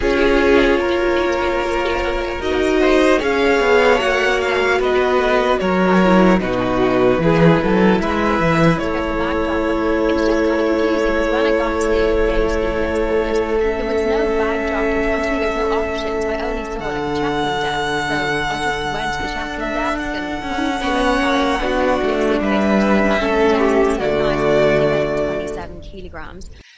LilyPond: <<
  \new Staff \with { instrumentName = "violin" } { \time 4/4 \tempo 4 = 75 cis''2. dis''4 | f''4 fis''8 f''8 dis''4 cis''4 | b'2 e''4 cis''4~ | cis''1~ |
cis''4 e''2.~ | e''4 fis''2.~ | fis''8 e''8 fis''2. | e''2 d''2 | }
  \new Staff \with { instrumentName = "violin" } { \time 4/4 gis'4 ais'2~ ais'8 c''8 | cis''2 b'4 ais'4 | fis'4 gis'8 a'8 b'4 a'4~ | a'1~ |
a'1~ | a'1~ | a'2 cis''4 fis'4 | b'4 a'8 g'8 fis'2 | }
  \new Staff \with { instrumentName = "viola" } { \time 4/4 f'2. fis'4 | gis'4 fis'2~ fis'8 e'8 | dis'4 e'2.~ | e'1~ |
e'4 cis'2.~ | cis'4 d'2.~ | d'2 cis'4 d'4~ | d'4 cis'4 a2 | }
  \new Staff \with { instrumentName = "cello" } { \time 4/4 cis'4 ais2 dis'4 | cis'8 b8 ais4 b4 fis4 | b,4 e8 fis8 gis8 e8 a4~ | a1~ |
a1~ | a4 d2. | d'4. cis'8 b8 ais8 b8 a8 | g4 a4 d2 | }
>>